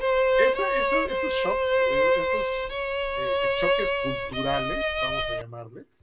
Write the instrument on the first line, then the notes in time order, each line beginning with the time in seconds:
violin
0.00 C5
0.54 C#5
1.08 C5
2.69 C#5
4.32 D#5